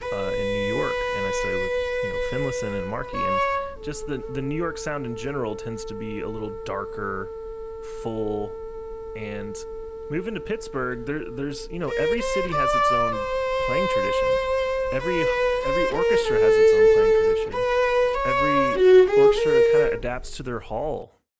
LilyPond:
\new Staff \with { instrumentName = "viola" } { \time 4/4 \tempo 4 = 96 b'1~ | b'4 cis''4 a'2~ | a'1~ | a'1~ |
a'2. ais'8 c''8 | d''4 c''2. | b'4 c''8 ais'8 a'2 | b'4 cis''4 fis'8 gis'8 ais'4 | }